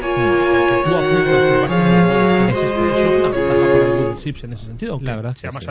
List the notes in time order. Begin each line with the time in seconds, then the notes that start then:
0.00 A#3 F4 C#5 G#5
0.84 D#3 F#4 F#5
1.25 C5
1.67 F3 G#4 C#5 F5
2.09 F#3
2.49 G#3 F#4 C5 D#5
2.75 F4
2.93 F#4
3.31 C#3 F4 G#4 C#5